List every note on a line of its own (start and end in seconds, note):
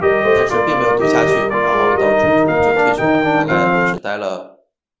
0.00 0.23 G3
0.00 0.49 G4
0.00 0.23 A#4
0.00 0.49 D#5
0.23 0.48 A3
0.23 0.48 C5
0.49 0.99 A#3
0.49 0.98 F4
0.49 3.70 A#4
0.49 0.99 D5
0.98 1.24 D#3
0.98 1.48 G4
0.98 1.49 D#5
1.27 1.51 G3
1.49 1.72 A#3
1.49 2.00 F4
1.49 1.97 D5
1.72 1.94 G#3
1.94 2.19 G3
1.94 2.74 D#4
1.94 2.46 D#5
2.22 2.47 D#3
2.47 2.97 A#3
2.47 2.97 F5
2.76 2.99 D4
2.97 3.48 D#3
2.97 3.23 D#4
2.97 3.47 G5
3.23 3.47 D4
3.47 3.98 F3
3.47 3.96 C4
3.47 3.97 F5
3.70 3.95 A4